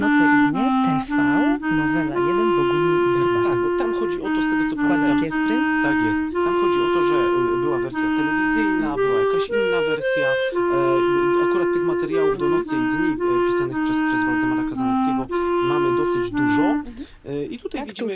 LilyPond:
\new Staff \with { instrumentName = "clarinet" } { \time 4/4 \tempo 4 = 114 d'4 c'4 d'4 dis'4 | f'1 | dis'4 d'4 dis'2 | f'2. dis'4~ |
dis'4 g'4 ais'4 c''4 | f'2. g'8 f'8 | dis'4 f'4 dis'2 | c'4 f'2 d'4 | }